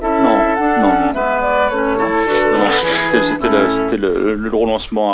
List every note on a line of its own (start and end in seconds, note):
0.00 0.57 C#4
0.00 0.57 E4
0.00 1.14 A4
0.00 0.55 E5
0.55 0.85 D4
0.55 1.14 D4
0.55 1.11 F#5
0.85 1.13 C#4
1.12 1.69 G#3
1.12 1.70 B3
1.12 1.97 B4
1.12 1.40 E5
1.41 1.69 D5
1.69 2.23 A3
1.69 1.98 C#4
1.69 2.25 C#5
1.97 2.26 E4
1.97 2.82 A4
2.23 2.80 D3
2.23 2.54 F#4
2.23 3.41 B4
2.54 2.82 B3
2.81 3.38 E3
2.81 3.13 E4
2.81 3.39 G#4
3.13 3.38 D4
3.38 3.95 A2
3.38 3.95 C#4
3.38 3.96 E4
3.38 3.97 A4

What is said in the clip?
Non, non, non. Non? Non, non, c'était, c'était le, c'était le, le, relancement.